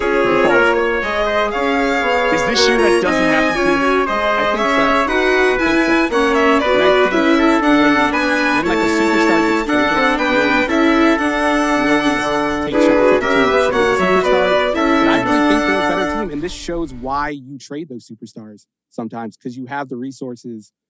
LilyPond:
<<
  \new Staff \with { instrumentName = "violin" } { \time 4/4 \tempo 4 = 118 cis''2 dis''4 f''4~ | f''4 fis''8 ais''8 gis''2 | dis''4 e''4 fis''4 gis''4 | fis''8 e''8 d''4 e''4 fis''4 |
gis''4 a''2 fis''4 | g''4 e''4 fis''2~ | fis''4 b'4 e''4 fis''8 e''8 | d''4 e''4 fis''2 | }
  \new Staff \with { instrumentName = "trumpet" } { \time 4/4 gis'4 ais'8 cis''4 c''8 cis''4~ | cis''2 dis''4 cis''4 | c''4 cis''4 b'2 | cis''4 b'4. a'4. |
b'4 cis''2 a'4 | b'4 a'2.~ | a'4 gis'4 ais'8 b'8 cis''4 | b'4 a'2. | }
  \new Staff \with { instrumentName = "viola" } { \time 4/4 f'2 gis'2~ | gis'4 fis'8 f'8 dis'4 f'8 fis'8 | gis'2 fis'4 e'4 | cis'4 fis'4 e'4 d'4~ |
d'4 e'2 d'4~ | d'4 e'4 d'2~ | d'4 e'8 fis'8 g'4 fis'4~ | fis'4 e'4 d'2 | }
  \new Staff \with { instrumentName = "bassoon" } { \time 4/4 cis'8 c'8 ais4 gis4 cis'4 | b4 ais4 c'4 cis'4 | gis4 cis'4 dis'4 e'4 | ais4 b4 cis'4 d'4 |
b4 a2 d'8 c'8 | b4 cis'4 d'2 | d4 d'4 cis'8 b8 ais8 fis8 | b4 cis'4 d'2 | }
>>